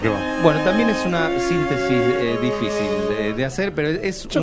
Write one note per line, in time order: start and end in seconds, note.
0.00 1.13 C4
0.00 1.13 D#4
0.00 1.12 D#5
0.00 1.11 G#5
1.11 2.26 C#4
1.11 1.70 F4
1.11 3.39 C#5
1.11 2.24 F5
1.70 2.25 F#4
2.25 3.41 G#3
2.25 3.38 G#4
2.25 3.38 D#5